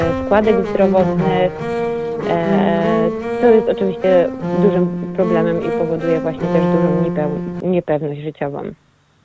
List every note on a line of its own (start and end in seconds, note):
0.00 0.39 C4
0.44 0.63 A#3
0.63 0.79 G#3
0.79 0.99 G3
1.01 1.20 F3
1.20 1.59 D#3
1.59 2.19 A#3
2.21 2.41 G#3
2.41 2.81 G3
2.82 3.21 A3
3.21 4.01 A#3
4.01 4.41 C4
4.41 5.21 F3
5.21 5.61 A3
5.61 5.99 A#3
5.99 6.39 C4
6.41 7.60 F3